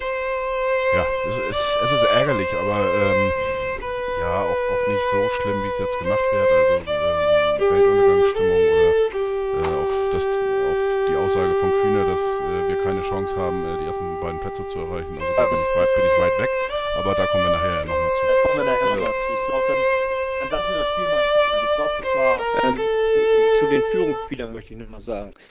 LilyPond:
\new Staff \with { instrumentName = "violin" } { \time 4/4 \tempo 4 = 79 c''2 d''4 c''4~ | c''4 b'2. | c''4 d''4 g'4 a'4 | g'1~ |
g'1 | c''2 d''4. c''8~ | c''8 b'8 c''2 d''4~ | d''4 c''8 ais'8 a'2 | }